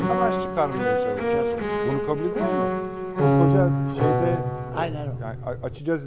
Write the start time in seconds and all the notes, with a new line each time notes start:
0.00 F#3
0.78 B3
1.19 A#3
1.60 G#3
2.39 F#3
3.19 C#3
3.99 B2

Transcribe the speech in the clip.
savaş çıkarmaya çalışıyor. Çalışıyor. Bunu kabul eder mi? Koskoca şeyde Aynen o. yani açacağız